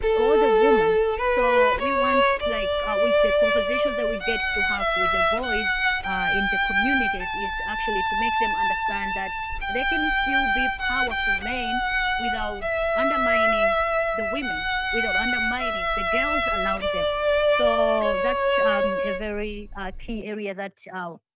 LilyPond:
\new Staff \with { instrumentName = "violin" } { \time 4/4 \tempo 4 = 100 a'2 b'4 cis''4 | d''2. fis''4 | e''4 fis''4 g''2 | a''1 |
g''2 fis''8 g''8 fis''4~ | fis''4 e''2. | fis''2 e''2 | d''2 cis''2 | }